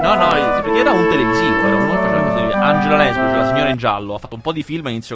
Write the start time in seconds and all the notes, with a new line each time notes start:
0.00 G#3 B3 B4 E5
0.31 D5
0.62 A3 E4 A4 C#5
1.61 G3
1.88 F#3 A3 D5
2.51 G3 B3 G4
3.11 C3 C4 E5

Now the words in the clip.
No, no, perché era un televisivo, era uno che faceva Mm. cose televisive. Angela Lansbury, cioè la signora in giallo, ha fatto un po' di film a inizio